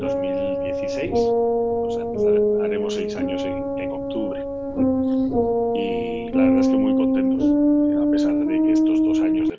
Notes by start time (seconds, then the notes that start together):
0.00 C#4
1.11 A#3
2.13 G#3
3.18 C#4
4.77 C4
5.32 A#3
6.32 C4
7.39 D4
8.44 D#4